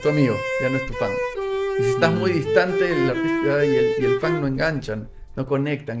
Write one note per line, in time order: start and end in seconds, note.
0.00 0.89 C5
0.92 1.35 B4
1.35 2.43 G4
2.43 2.66 A4
2.68 2.90 G4
2.90 3.12 F4
3.13 3.57 E4
3.57 4.00 A4
4.00 4.22 G4
4.22 4.44 F4